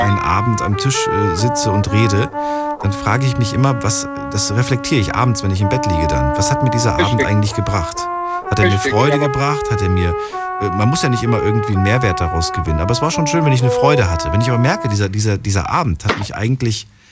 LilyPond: \new Staff \with { instrumentName = "trombone" } { \time 4/4 \tempo 4 = 128 f'4. g'8 a'4 d'4 | cis'4 d'4 cis'2~ | cis'1 | d'1 |
e'4 f'4 fis'4 gis'4~ | gis'2 fis'2 | gis'4 fis'2 e'4 | d'4 b4 e'2 | }